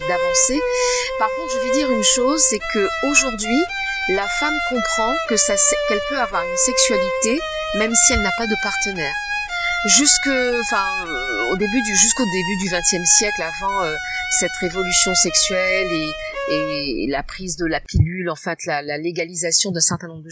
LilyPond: \new Staff \with { instrumentName = "violin" } { \time 4/4 \tempo 4 = 114 c''4 b'4 c''2~ | c''4 e''4. f''8 g''4 | f''4 e''4 d''2 | c''2 dis''4 f''4 |
g''4 gis''4 f''4 fis''4 | gis''4 fis''4 gis''4 ais''4 | gis''2 fis''2 | f''4 dis''2 cis''4 | }